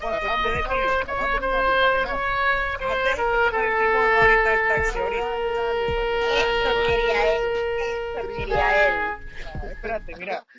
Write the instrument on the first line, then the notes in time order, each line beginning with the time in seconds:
oboe
0.00 D#5
0.68 C5
1.07 C#5
1.41 C5
2.07 C#5
2.80 C5
3.17 A#4
3.51 A4
4.93 A#4
8.49 G#4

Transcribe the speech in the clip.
cuando hagamos ustedes cambio, vieron? hagamos cambio, manejar. Ah, déjenme tomar el timón ahorita del taxi, Dale, ahorita. dale, dale, manejar. Dale, Eso va. quería él, eso quería él. Ah, espérate, mira,